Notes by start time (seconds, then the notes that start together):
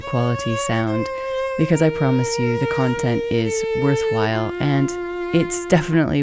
0.00 C#5
0.86 C5
1.72 A#4
3.44 A4
4.30 F4